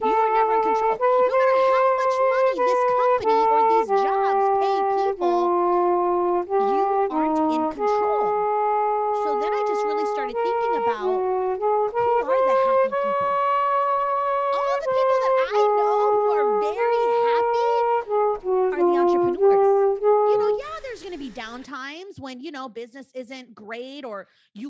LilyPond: \new Staff \with { instrumentName = "saxophone" } { \time 4/4 \tempo 4 = 93 a'4. b'8 c''2 | b'4 a'4 g'2 | f'2 g'4 dis'4 | gis'1 |
ais'4 fis'4 gis'8 ais'8 c''4 | cis''2. c''4 | gis'2 ais'2 | gis'8 fis'8 f'4 g'4 gis'4 | }